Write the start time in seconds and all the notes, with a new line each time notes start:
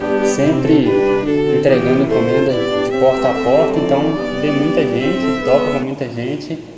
0.00 G3 B3 D4 G4
0.39 C3 C4 E4
0.62 F#4 A4
0.82 G3 D4 G4 B4
1.23 D3 F#4 A4
1.46 C4
1.65 E3 B3 E4 G4
2.08 A3 C5
2.27 F4 A4
2.49 B3 E4 G4 D5
2.69 D4
2.90 C4 E5
3.14 B3
3.33 A3 A4
3.54 G3
3.74 F3 D5
4.14 G3 B3 G4
4.99 C4 E5
5.19 A4
5.38 G#3 B3 B4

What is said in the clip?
sempre entregando encomenda de porta a porta, então vê muita gente, toca com muita gente